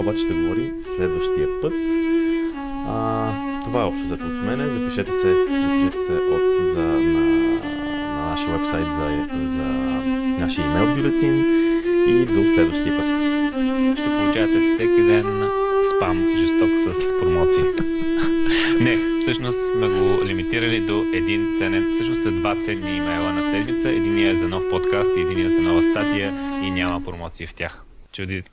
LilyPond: \new Staff \with { instrumentName = "viola" } { \time 4/4 \tempo 4 = 71 e'4 fis'4 e'4 cis'4~ | cis'4 b4 fis'8 cis'8 fis'4 | e'4 d'2 c'4~ | c'8 d'8 e'4 f'8 e'8 d'4 |
c'8 d'8 e'8 f'8 g'4 e'4 | fis'4 e'2 fis'4 | e'2. d'4 | e'4 fis'4 e'8. d'16 cis'4 | }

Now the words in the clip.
обаче ще говорим следващия път. А, това е общо взето от мене. Запишете се, запишете се от, за, на, на нашия вебсайт за, за нашия имейл бюлетин и до следващия път. Ще получавате всеки ден спам жесток с промоции. Не, всъщност сме го лимитирали до един ценен, всъщност са два ценни имейла на седмица. Единия е за нов подкаст и единия е за нова статия и няма промоции в тях. Чуди,